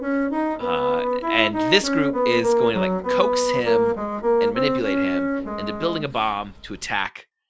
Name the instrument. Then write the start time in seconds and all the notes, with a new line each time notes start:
bassoon
0.00 C#4
0.31 D#4
0.59 B3
1.21 E4
1.53 D#4
1.82 C#4
2.12 B3
2.41 A#3
2.74 F#3
3.02 B3
3.64 A#3
3.95 G#3
4.21 A#3
4.54 C4
4.81 C#4
5.44 G#3